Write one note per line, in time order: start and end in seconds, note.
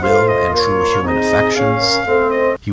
0.00 0.52 A3
0.00 1.03 F4
0.00 0.51 C5
0.00 0.28 F5
0.28 0.53 D#5
0.52 1.03 A#3
0.52 1.05 A#4
0.52 1.07 C#5
1.04 1.55 C4
1.04 1.55 D#4
1.04 1.79 G#4
1.04 1.54 D#5
1.54 2.06 C#4
1.54 2.30 F5
1.79 2.05 A#4
2.06 2.56 A3
2.06 2.56 C4
2.06 2.56 C5
2.30 2.55 D#5